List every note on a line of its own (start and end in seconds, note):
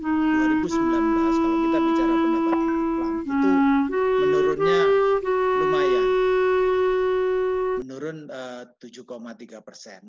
0.00 0.65 D#4
0.67 3.25 E4
3.25 3.89 C#4
3.89 4.54 F#4
4.56 5.21 G4
5.22 7.82 F#4